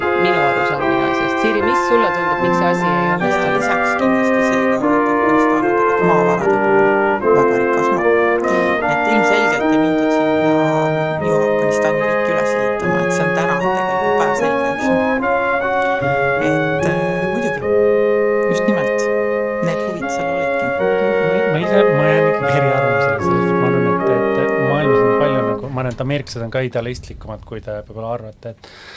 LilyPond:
<<
  \new Staff \with { instrumentName = "trumpet" } { \time 4/4 \tempo 4 = 75 f''4 g''4 a''2 | g''8 f''8 dis''4 d''4 c''4 | ais'4 c''4 d''8 dis''8 f''4 | g''2 dis''2 |
gis''4 ais''4 gis''4 f''8 fis''8 | f''8 fis''8 gis''4 dis''2~ | dis''4 f''4 fis''4 dis''4 | f''4 cis''4 dis''2 | }
  \new Staff \with { instrumentName = "horn" } { \time 4/4 c''1 | d''4 c''4 ais'4 a'4 | g'4 f'2 ais'4~ | ais'2 c''2 |
cis''2~ cis''8 c''8 cis''4~ | cis''2 c''2~ | c''4 cis''2 c''4 | cis''4 gis'4 ais'4 gis'4 | }
  \new Staff \with { instrumentName = "trombone" } { \time 4/4 gis'4 g'4 f'4 c'8 f'8 | g'2 f'4. dis'8 | d'4 c'4 ais8 c'8 d'4 | dis'2. gis'4~ |
gis'4 fis'4 cis'8 dis'8 f'8 fis'8 | gis'1~ | gis'2 ais'4 gis'4~ | gis'4 cis'2 c'4 | }
  \new Staff \with { instrumentName = "tuba" } { \time 4/4 f'4 e'4 f'4 f4 | b4 c'4 d'8 dis'8 f'8 f8 | g4 a4 ais2 | dis'4 dis4 gis2 |
f4 fis8 gis8 ais8 c'8 cis'4 | cis8 dis8 f8 fis8 gis2~ | gis4 cis'4 fis4 gis4 | cis4 f4 g4 gis4 | }
>>